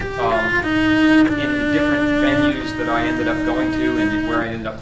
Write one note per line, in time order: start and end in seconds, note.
0.00 0.30 G4
0.33 0.63 F4
0.63 1.26 D#4
1.28 2.52 D4
2.52 4.42 D#4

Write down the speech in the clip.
Um, in the different venues that I ended up going to and where I ended up